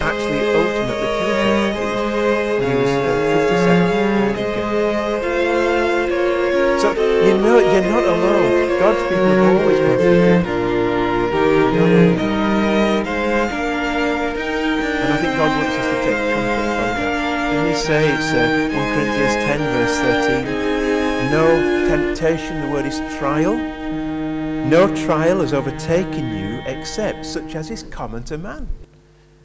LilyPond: <<
  \new Staff \with { instrumentName = "violin" } { \time 4/4 \tempo 4 = 69 dis''2. f''4~ | f''4 dis''4 f''4 cis''4 | dis''2 cis''4 c''4 | ais'2 dis''4 f''4~ |
f''8 g''2 f''4.~ | f''8 g''4 gis''4 g''4 gis''8~ | gis''4. g''2~ g''8~ | g''1 | }
  \new Staff \with { instrumentName = "violin" } { \time 4/4 c''4 cis''4 c''4 cis''4~ | cis''4 c''2~ c''8 ais'8 | a'8 ais'8 c''4. ais'4 a'8 | f'4 g'8 gis'8 ais'4 c''8 ais'8~ |
ais'4. c''2 ais'8~ | ais'4. c''4 ais'4 gis'8~ | gis'8 ais'2.~ ais'8~ | ais'1 | }
  \new Staff \with { instrumentName = "viola" } { \time 4/4 gis'4 ais'4 gis'2~ | gis'2 f'2 | fis'4 f'4. fis'4 f'16 dis'16 | d'4 dis'2~ dis'8 d'8~ |
d'8 dis'2. d'8~ | d'8 dis'2 d'4 dis'8~ | dis'8 f'4 dis'2~ dis'8~ | dis'1 | }
  \new Staff \with { instrumentName = "cello" } { \time 4/4 gis4. g8 gis4 cis8 dis8 | f8 g8 gis4 a4 ais8 cis'8 | c'8 ais8 a4 ais8 fis8 dis8 f8 | ais,4 dis8 f8 g4 gis8 ais8~ |
ais8 dis'8 d'8 c'8 ais8 gis4 ais8~ | ais8 dis4 gis4 ais4 c'8~ | c'8 d'4 dis'2 dis8~ | dis1 | }
>>